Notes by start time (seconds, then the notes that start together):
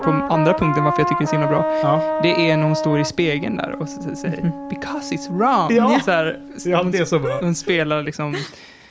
0.00 C#4
0.32 D#4
0.61 F4
1.24 D#4
3.11 C#4